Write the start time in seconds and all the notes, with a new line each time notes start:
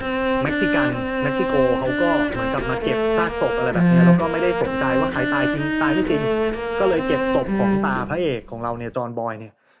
0.00 C4
0.48 D4
0.92 C4
1.85 D4
2.34 C4
2.60 A#3
2.81 A3
3.27 A#3
3.74 F3
4.20 A#3
4.65 C4
5.14 D4
5.58 D#4
6.07 A3
6.53 A#3
6.97 C4
7.47 G3